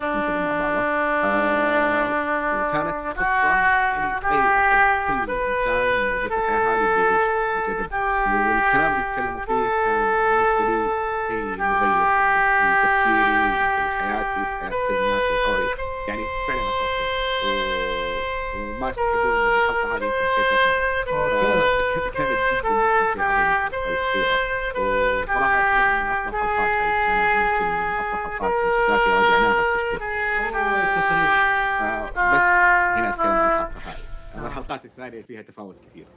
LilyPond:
\new Staff \with { instrumentName = "oboe" } { \time 4/4 \tempo 4 = 57 d'2. fis'4 | g'4 b'4 a'4. g'8~ | g'4 a'2 g'4~ | g'2 b'4 c''4~ |
c''2 ais'4 c''4 | b'4 c''8 a'8 g'8 c''4 b'8 | g'4 gis'2 ais'4~ | ais'8 gis'8 g'4. f'4 e'8 | }